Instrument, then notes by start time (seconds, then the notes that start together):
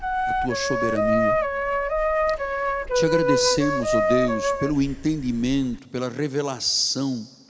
flute
0.00 F#5
0.48 C#5
0.95 D#5
1.42 C#5
1.89 D#5
2.38 C#5
2.89 B4
3.58 C#5
3.82 D#5
4.27 C#5